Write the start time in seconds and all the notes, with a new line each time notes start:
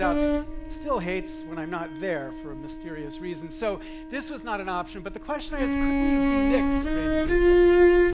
0.00 D4
0.43 D#4
5.56 C#4
6.84 D#4
7.28 F4